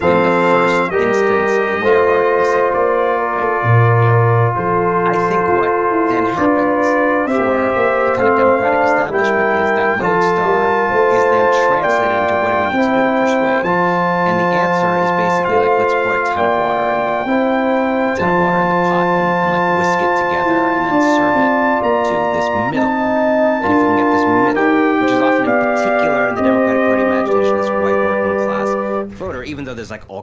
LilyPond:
<<
  \new Staff \with { instrumentName = "trumpet" } { \time 4/4 \tempo 4 = 66 f''4 dis''2 d''4~ | d''4 c''2 d''4 | e''4 f''4 g''4 a''4~ | a''4 g''2 a''4~ |
a''4 f''4 g''2 | a''1 | ais''4 a''2 g''4 | f''4 dis''4 d''2 | }
  \new Staff \with { instrumentName = "horn" } { \time 4/4 a'4 ais'4 c''4. ais'16 a'16 | ais'4 a'2 b'4 | c''2 ais'4 a'8 ais'8 | c''4 d''4 c''2~ |
c''2 d''4 c''4~ | c''2. d''4~ | d''4 dis''4 ais'4. c''8 | d''4 c''4 b'2 | }
  \new Staff \with { instrumentName = "trombone" } { \time 4/4 c'4 g'4 f'2~ | f'1 | g'4 c'8 d'8 e'4 f'4~ | f'2 e'4 f'4~ |
f'2. e'4 | f'1~ | f'4 dis'4 f'4 g'4~ | g'1 | }
  \new Staff \with { instrumentName = "tuba" } { \time 4/4 f4 g4 a4 ais4 | ais,4 f4 f'8 e'8 d'4 | c'8 ais8 a4 g4 f8 g8 | a4 ais4 c'4 f4~ |
f4 a4 ais4 c'4 | f2 f'8 e'8 d'8 c'8 | ais4 c'4 d'4 dis'4 | b4 c'4 g2 | }
>>